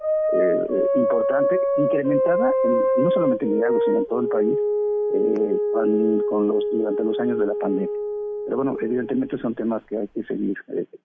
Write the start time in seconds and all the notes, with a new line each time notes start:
0.00 D#5
0.68 C#5
2.04 C5
3.40 A#4
4.08 G#4